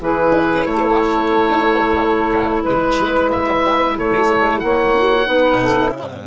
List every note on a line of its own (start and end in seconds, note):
0.00 0.66 E3
0.00 5.25 E4
0.00 0.66 G#4
0.00 0.65 B4
0.65 2.63 A3
0.65 2.62 A4
0.65 2.63 C#5
2.62 3.96 G#3
2.62 3.94 B4
2.62 3.30 B4
3.31 3.97 E5
3.95 4.62 A3
3.95 4.61 A4
3.95 4.59 C#5
4.59 5.26 A#3
4.59 5.27 C#5
4.59 5.91 F#5
5.25 5.92 B3
5.25 5.91 D#4
5.25 5.60 B4
5.60 5.92 A4